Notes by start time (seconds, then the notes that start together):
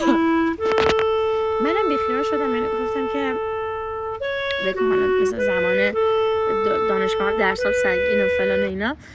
0.00 E4
0.57 A4
4.20 C#5
4.75 F#4
5.36 B4
5.92 A4
7.57 B4